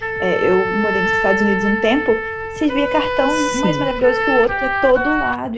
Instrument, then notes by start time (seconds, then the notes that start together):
oboe
0.00 A4
2.68 B4
4.02 A4
4.47 G4
4.94 F#4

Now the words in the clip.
é, eu morei nos Estados Unidos um tempo, servia cartão Sim. mais maravilhoso que o outro para todo lado.